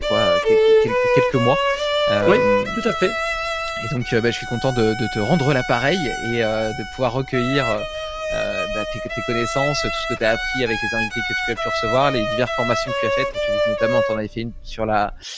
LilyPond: \new Staff \with { instrumentName = "violin" } { \time 4/4 \tempo 4 = 135 d''4 a'4 b'4 cis''4 | d''4 b'4 e''2~ | e''4 fis''2.~ | fis''1~ |
fis''8 e''4 dis''2~ dis''8~ | dis''8 e''2~ e''8 fis''4 | gis''4 fis''4 e''4 dis''4 | e''4 cis''4 d''4 cis''4 | }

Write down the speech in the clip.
quoi quelques mois. oui, tout à fait. Et donc, bah, je suis content de, de te rendre l'appareil et de pouvoir recueillir euh, bah, tes, connaissances, tout ce que tu as appris avec les invités que tu as pu recevoir, les diverses formations que tu as faites. J'ai vu que notamment tu en avais fait une sur la